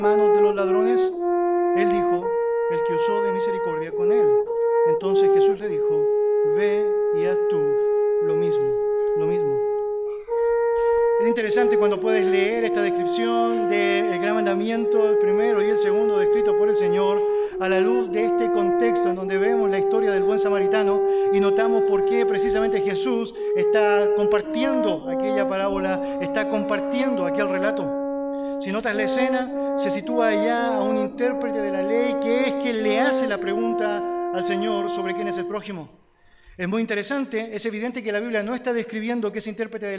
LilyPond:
\new Staff \with { instrumentName = "horn" } { \time 4/4 \tempo 4 = 54 gis'8 fis'8 f'4 ais'4. gis'8 | ais'8 g'8 gis'2.~ | gis'4~ gis'16 ais'4 gis'8 fis'8 f'8.~ | f'4~ f'16 gis'2~ gis'8 fis'16~ |
fis'16 f'4 g'2~ g'8.~ | g'4 gis'4 dis'8 c'8 cis'4~ | cis'2 c'8 cis'8 dis'8 c'8 | cis'4. c'8 f'2 | }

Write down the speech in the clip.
manos de los ladrones? Él dijo, el que usó de misericordia con él. Entonces Jesús le dijo, ve y haz tú lo mismo, lo mismo. Es interesante cuando puedes leer esta descripción del gran mandamiento, el primero y el segundo descrito por el Señor, a la luz de este contexto en donde vemos la historia del buen samaritano y notamos por qué precisamente Jesús está compartiendo aquella parábola, está compartiendo aquel relato. Si notas la escena, se sitúa allá a un intérprete de la ley que es quien le hace la pregunta al Señor sobre quién es el prójimo. Es muy interesante, es evidente que la Biblia no está describiendo que ese intérprete de